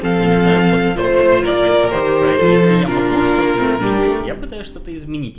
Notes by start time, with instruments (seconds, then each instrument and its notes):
0.00 cello F3, viola C4, violin A4 F5
0.95 cello A3, viola F4, violin C5
1.42 cello A#3, violin A#4 D5
1.90 cello D#3, viola G4, violin C5
2.35 cello F3, viola F4, violin A4
2.64 viola D#4
2.85 cello A#2, viola D4, violin F4 A#4
3.34 cello A#3
3.57 cello A3, viola C4
3.78 cello G3, viola D4, violin G4
4.05 cello A3